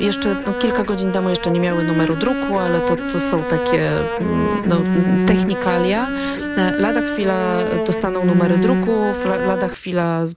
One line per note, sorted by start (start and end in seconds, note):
0.00 0.42 C#4
0.42 0.85 B3
0.85 1.69 A#3
1.69 2.11 D#4
2.12 2.54 C#4
2.56 2.98 B3
2.98 3.38 C#4
3.38 3.80 B3
3.80 4.21 A#3
4.21 4.63 G#3
4.66 5.49 F#3
5.49 5.91 B3
5.95 6.37 C#4
6.38 7.20 D4
7.20 8.03 A3
8.03 8.86 F#3
8.86 9.70 B3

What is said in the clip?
jeszcze no, kilka godzin temu jeszcze nie miały numeru druku, ale to, to są takie mm, no, technikalia. E, Lada chwila dostaną numery druków, la- lada chwila,